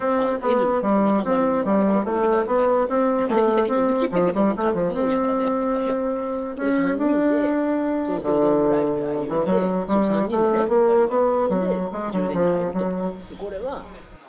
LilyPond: \new Staff \with { instrumentName = "bassoon" } { \time 4/4 \tempo 4 = 146 c'4 b4 g4 c'4 | g4 a4 b4 c'4 | a4 c'4 f8 g8 a8 f8 | c'1 |
cis'4 d'2. | d2~ d8 e8 fis4 | g4 a4 ais4 b4 | fis4 gis8 fis8 f4 fis4 | }